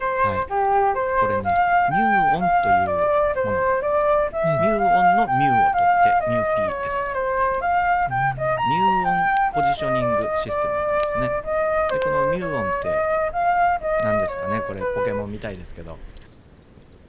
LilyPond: \new Staff \with { instrumentName = "flute" } { \time 4/4 \tempo 4 = 126 c''4 g'4 c''4 f''4 | g''4 f''4 d''4 c''4 | d''4 e''4 f''4 g''4 | f''4 dis''4 cis''4 c''4 |
f''4 g''8 dis''8 ais''4 g''4 | f''8 dis''8 d''8 dis''8 d''2 | dis''4 c''4 cis''4 dis''4 | f''4 dis''4 cis''4 b'4 | }